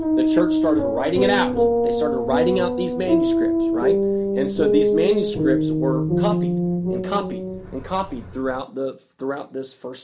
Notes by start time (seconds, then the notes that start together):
0.00 D#4
0.77 C#4
1.16 B3
1.54 A#3
2.30 B3
3.07 E4
3.80 G3
4.58 G#3
5.35 D#3
6.09 F3
6.84 F#3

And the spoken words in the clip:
the church started writing it out. They started writing out these manuscripts, right? And so these manuscripts were copied and copied and copied throughout the throughout this first